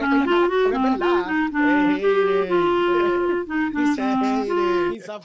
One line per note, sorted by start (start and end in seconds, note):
0.00 0.25 C#4
0.25 0.49 F4
0.49 0.73 F#4
0.73 0.97 C4
0.98 1.23 F4
1.24 1.49 D#4
1.51 1.99 D4
1.99 2.47 G4
2.47 3.46 F4
3.46 3.71 D#4
3.71 3.96 D4
3.96 4.45 C4
4.46 4.95 F4